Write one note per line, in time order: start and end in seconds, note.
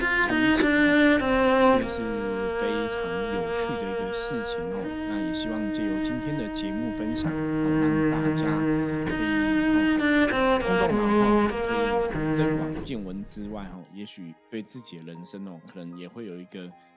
0.00 0.29 F4
0.29 0.59 D#4
0.61 1.20 D4
1.20 1.80 C4
1.82 4.83 A#3
4.83 7.25 D#4
7.25 9.06 D#3
9.09 9.99 D#4
9.99 10.29 D4
10.31 10.61 C4
10.61 10.90 A#3
10.90 11.49 G#3
11.49 12.10 A#3
12.14 12.74 D#3